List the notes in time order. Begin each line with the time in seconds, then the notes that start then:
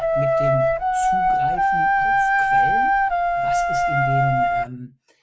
0.00 E5
0.78 F#5
1.56 G5
3.09 F5